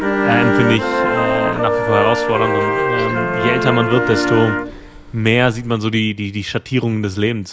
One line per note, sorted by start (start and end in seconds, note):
0.00 0.77 G3
0.00 0.77 D4
0.00 0.79 G4
0.00 0.77 A#4
0.77 1.55 A3
0.77 1.53 C4
0.77 1.16 F4
0.77 1.55 C5
1.16 1.55 D#4
1.53 3.09 A#3
1.53 2.35 A#3
1.53 2.34 D4
1.53 2.33 D5
2.33 3.12 D#3
2.33 3.12 G4
2.33 3.88 C5
3.12 3.90 F3
3.12 3.90 A3
3.12 4.69 F4
3.88 4.69 A#2
3.88 4.68 D4
3.88 4.66 A#4